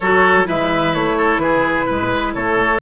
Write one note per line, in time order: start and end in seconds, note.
0.00 0.48 F#3
0.00 0.43 F#4
0.00 0.47 A4
0.00 0.46 C#5
0.43 0.94 G#3
0.43 2.78 E4
0.43 1.17 B4
0.43 0.94 E5
0.94 1.37 A3
0.94 1.39 C#5
1.17 1.41 A4
1.37 1.84 E3
1.37 1.86 G#4
1.37 2.32 B4
1.86 2.35 G#3
1.86 2.32 B4
2.34 2.79 A3
2.34 2.79 A4
2.34 2.79 C#5